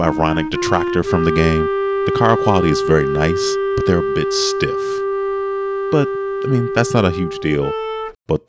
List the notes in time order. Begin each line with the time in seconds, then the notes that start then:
0.00 D#4
0.51 F4
1.02 G4
7.59 A4